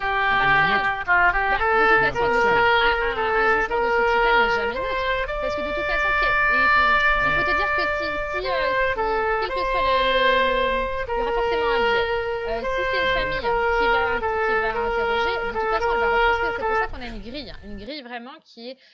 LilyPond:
\new Staff \with { instrumentName = "oboe" } { \time 4/4 \tempo 4 = 114 g'2 f'8 g'8 a'4 | ais'2 a'4 ais'4~ | ais'4 c''4 d''2~ | d''1 |
c''4 a'4 c''2~ | c''4 ais'2. | c''4. ais'4. a'4 | ais'4. a'8 ais'4. a'8 | }